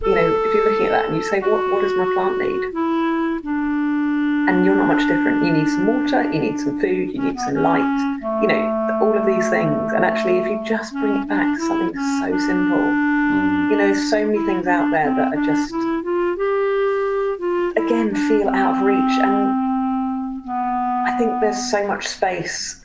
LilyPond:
\new Staff \with { instrumentName = "clarinet" } { \time 4/4 \tempo 4 = 88 a'2 fis'2 | e'4 d'2.~ | d'2~ d'8 cis'16 b16 cis'4 | a1 |
cis'8 d'8 e'8 cis'8 d'2~ | d'4 e'8 d'8 c'8 d'8 e'8 f'8 | g'4. f'8 e'8 d'8 c'4~ | c'2 b2 | }